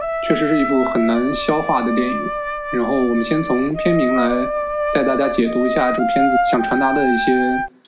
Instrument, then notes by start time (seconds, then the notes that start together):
flute
0.00 E5
1.14 D5
3.73 D#5
4.27 D5
5.44 D#5
5.98 F5
6.57 G5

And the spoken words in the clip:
确实是一部很难消化的电影。然后我们先从片名来带大家解读一下这个片子想传达的一些